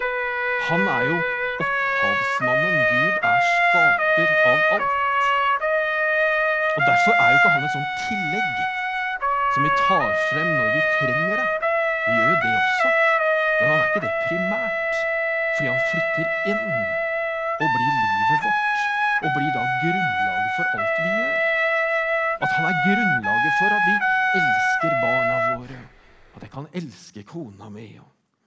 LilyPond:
\new Staff \with { instrumentName = "trumpet" } { \time 4/4 \tempo 4 = 75 b'2 cis''4 dis''4 | f''4 dis''4 cis''4 dis''4~ | dis''8 f''4 fis''2 cis''8~ | cis''8 dis''2 e''4 fis''8 |
e''8 dis''4 e''2~ e''8~ | e''2 a''4 gis''4 | fis''2 e''2 | fis''4 gis''4 fis''4 e''4 | }